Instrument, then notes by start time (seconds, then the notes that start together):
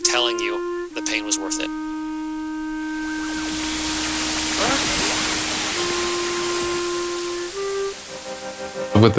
clarinet
0.00 F4
0.89 D#4
5.73 F4
7.52 G4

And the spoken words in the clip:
telling you, the pain was worth it. With